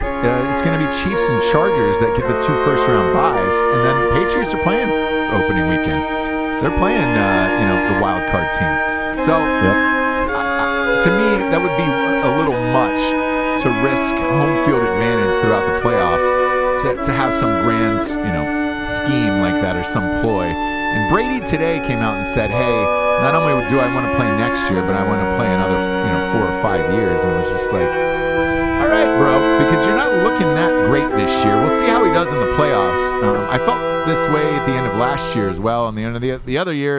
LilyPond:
<<
  \new Staff \with { instrumentName = "oboe" } { \time 4/4 \tempo 4 = 54 cis''2 dis''4 d''4 | g''2 gis''4~ gis''16 g''8.~ | g''16 gis''4 f''4 g''4 gis''8.~ | gis''4~ gis''16 fis''4 d''4 e''8.~ |
e''16 fis''2 a''4 gis''8.~ | gis''2~ gis''16 fis''4.~ fis''16~ | fis''4 g''4 fis''2 | e''4 dis''4 e''2 | }
  \new Staff \with { instrumentName = "flute" } { \time 4/4 gis'4 ais'4 c''4 ais'4~ | ais'1~ | ais'16 c''4 cis''8 b'8 ais'4 b'8.~ | b'16 cis''2 b'4 a'8.~ |
a'1~ | a'16 d''4 cis''4 ais'4.~ ais'16 | b'2 c''4 b'4 | g'8 a'8 b'2. | }
  \new Staff \with { instrumentName = "cello" } { \time 4/4 f'2 fis'4 f'4 | dis'2 fis'16 f'4 dis'8.~ | dis'4~ dis'16 gis'4 cis'4 dis'8.~ | dis'16 e'4 fis'2 e'8.~ |
e'16 d'2 fis'4.~ fis'16~ | fis'4~ fis'16 f'4 cis'4.~ cis'16 | fis'4. e'4. dis'4 | e'4 fis'4 g'2 | }
  \new Staff \with { instrumentName = "bassoon" } { \time 4/4 cis'4 ais4 a4 ais4 | dis4 dis'4 d'4~ d'16 dis'8.~ | dis'16 c'4 cis'2 dis'8.~ | dis'16 cis'8 b8 ais4 b4 cis'8.~ |
cis'16 d'2. cis'8.~ | cis'16 b4 cis'4 fis4.~ fis16 | dis4 e4 a4 b4 | c'4 b4 e2 | }
>>